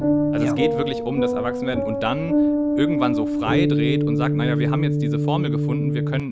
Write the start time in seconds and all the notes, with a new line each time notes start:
0.00 D4
0.57 A#3
1.15 B3
1.73 C#4
2.28 D4
3.47 D3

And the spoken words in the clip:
Also ja. es geht wirklich um das Erwachsenwerden und dann irgendwann so frei dreht und sagt, naja, wir haben jetzt diese Formel gefunden, wir können